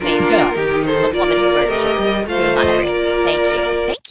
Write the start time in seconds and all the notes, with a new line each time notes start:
0.00 A#3 D4 F4 A#4
0.52 D#3 D#4 G4
0.84 A4 C5
1.10 A#3 F4 A#4 D5
1.68 A3 G4 D#5
1.98 G3
2.26 A3 F4 C5 F5
2.55 D#5
2.81 A#3 A#4 D5